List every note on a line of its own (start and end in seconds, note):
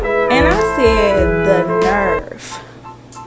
0.00 0.28 G#3
0.00 2.19 E4
0.00 0.55 B4
0.00 0.28 E5
0.28 0.56 E3
0.28 0.55 D5
0.55 1.11 A3
0.55 1.09 A4
0.55 1.09 C5
1.09 1.65 E3
1.09 1.64 G#4
1.09 1.64 B4
1.65 2.19 A3
1.65 2.19 A4
1.65 2.19 C5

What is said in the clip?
And I said, "The nerve,